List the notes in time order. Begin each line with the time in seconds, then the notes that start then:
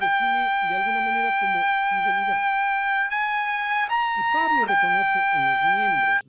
0.00 G5
3.10 G#5
3.89 A#5
4.67 G5